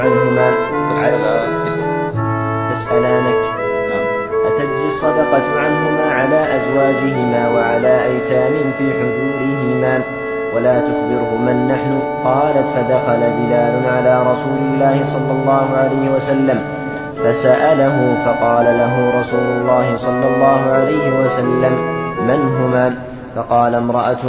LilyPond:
<<
  \new Staff \with { instrumentName = "trumpet" } { \time 4/4 \tempo 4 = 84 c''4 b'2 a'4 | cis''4 e''4 cis''4 d''4~ | d''4 e''4 fis''4 e''4~ | e''2. fis''4~ |
fis''1~ | fis''1 | e''4 fis''4 g''4 fis''8 e''8 | dis''4 e''4 cis''2 | }
  \new Staff \with { instrumentName = "horn" } { \time 4/4 b'8 a'4. gis'4 e'4 | a'4 b'4 a'8 g'8 fis'4~ | fis'4 a'2.~ | a'1~ |
a'1~ | a'1~ | a'2 b'4 cis''4 | b'2. ais'4 | }
  \new Staff \with { instrumentName = "trombone" } { \time 4/4 c'8 e'8 f'8 b8 e'8 d'8 cis'4 | e'2. d'4~ | d'4 cis'4 d'4 cis'4~ | cis'2. d'4~ |
d'1~ | d'1 | cis'4 d'2 cis'4 | fis'4 e'8. fis'16 gis'4 fis'8 e'8 | }
  \new Staff \with { instrumentName = "tuba" } { \time 4/4 a4 d4 e4 a,4 | a4 gis4 a4 b4~ | b4 a8 g8 fis8 g8 a4~ | a2. d'4~ |
d'4 d2.~ | d1 | a4 d'8 cis'8 b4 ais4 | b4 gis4 e4 fis4 | }
>>